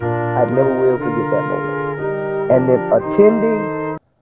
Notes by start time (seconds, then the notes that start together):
0.00 A#2 D4 F4 A#4
0.49 C3 D#4
0.97 D3 F4 A#4
1.48 G#4
1.97 G3 D#4 G4
2.50 F3 D4
2.99 D#3 D#4 C5
3.50 A4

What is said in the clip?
I never will forget that moment. And then attending,